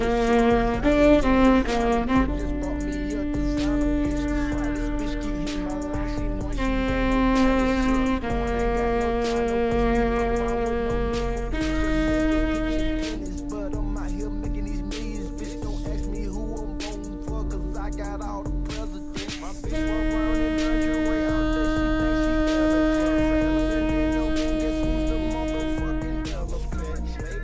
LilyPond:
\new Staff \with { instrumentName = "viola" } { \time 4/4 \tempo 4 = 73 ais4 d'8 c'8 ais8 c'16 d'4~ d'16~ | d'1 | c'2 ais2~ | ais2 dis'2 |
d'1~ | d'1 | dis'1~ | dis'1 | }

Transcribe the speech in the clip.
the shit. Designer jeans, designer drugs, just bought me a designer bitch. Why this bitch keep hitting my line? She knowin' she ain't no diamond shit. Knowin' I ain't got no time to waste, be fuck around with no nickel. Bitch, a nigga pitching pennies, but I'm out here making these millions. Bitch, don't ask me who I'm voting for, cause I got all the presidents. My bitch walk around in lingerie all day, she thinks she elegant. It's an elephant in the room, guess who's the motherfucking elephant? Lay